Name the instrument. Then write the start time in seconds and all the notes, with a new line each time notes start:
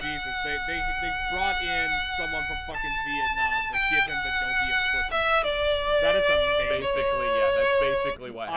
violin
0.00 F#5
2.73 A5
3.73 G5
4.08 F#5
5.11 E5
5.43 D5
6.81 C#5